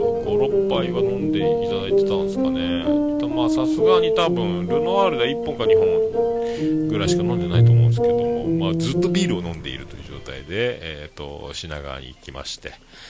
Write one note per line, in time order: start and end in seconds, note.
0.00 0.23 A#3
0.24 0.47 G#3
0.50 0.73 G3
0.73 0.95 F3
0.95 1.18 G3
1.18 1.40 D#3
1.40 1.86 A#3
1.89 2.35 G3
2.35 2.81 C4
2.84 3.29 D4
3.29 3.76 D#4
3.78 4.25 A3
4.25 4.67 F3
4.67 5.61 A#3
5.63 6.10 A3
6.13 6.57 A#3
6.57 7.04 D#3
7.04 7.51 F3
7.53 7.97 A#2
7.97 8.43 A#3
8.43 8.90 E3
8.93 9.40 F3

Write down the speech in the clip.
5、6杯は飲んでいただいてたんですかね。まあさすがに多分、ルノワールで1本か2本 ぐらいしか飲んでないと思うんですけども、まあ、ずっとビールを飲んでいるという状態で、えーと、品川に行きまして、